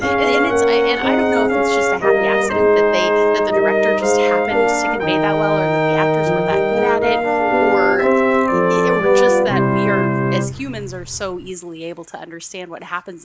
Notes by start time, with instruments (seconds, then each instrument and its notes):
0.00 trombone C#4, tuba C#4, horn G#4, trumpet F5
0.23 tuba B3
0.47 tuba A#3, horn A#4, trumpet F#5
1.01 tuba C4, trombone D#4, horn G#4
1.49 trombone C#4, tuba C#4, trumpet F5
2.00 tuba G3, trombone A#3, horn A#4, trumpet D#5
2.49 tuba G#3, trombone D#4, horn G#4, trumpet C5
3.51 tuba G3, horn A#4, trumpet D#5
3.98 tuba G#3, horn C5, trumpet F5
4.48 tuba A#3, trombone D4, horn A#4
5.00 tuba D#3, trombone D#4, trumpet G5
6.25 tuba F3
6.50 tuba G3
6.74 tuba G#3
7.01 tuba A#3, trumpet F5
7.23 trombone D4
7.39 horn G#4
7.48 tuba B3, horn G4
7.98 tuba C4, trombone C4, trumpet E5
8.47 tuba F3, horn A4, trumpet D5
8.99 tuba G3, trombone B3, horn G4
9.25 horn F4
9.48 tuba C3, trombone G3, horn E4, trumpet C5